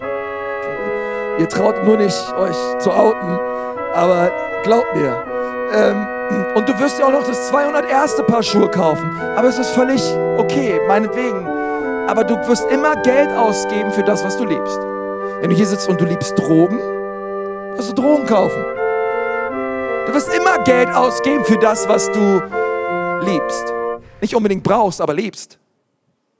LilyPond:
<<
  \new Staff \with { instrumentName = "trumpet" } { \time 4/4 \tempo 4 = 80 e''2. dis''4~ | dis''4 e''2 dis''4~ | dis''2.~ dis''16 e''8.~ | e''16 fis''4 e''2 fis''8.~ |
fis''4~ fis''16 g''2 d''8.~ | d''1 | e''4 f''4 e''4 f''4 | d''4 e''4 f''4 d''4 | }
  \new Staff \with { instrumentName = "horn" } { \time 4/4 cis''4 b'4 cis''4 b'4~ | b'2 ais'4 b'4~ | b'1~ | b'16 a'4 g'4 c''8 b'8 a'8.~ |
a'16 d''8 c''8 b'2~ b'8.~ | b'1 | c''1 | ais'2 c''4. ais'8 | }
  \new Staff \with { instrumentName = "trombone" } { \time 4/4 gis'2 fis'2~ | fis'4 e'8 dis'8 e'4 fis'4~ | fis'2.~ fis'16 e'8.~ | e'8. dis'8 b4 a'8 g'8 fis'8 e'16~ |
e'16 d'2.~ d'8.~ | d'16 g'2.~ g'8.~ | g'4 a'4 g'4 f'4~ | f'4 g'4 f'2 | }
  \new Staff \with { instrumentName = "tuba" } { \time 4/4 cis'4 gis4 ais4 b4~ | b4 cis'2 b4~ | b2~ b8. a8 gis8 e16~ | e16 b4 e4 a4 d'8 c'16~ |
c'16 b8 a8 g2~ g8.~ | g1 | c'8 ais8 a8 ais8 c'8 ais8 a8 f8 | ais8 a8 g4 a8 f8 ais4 | }
>>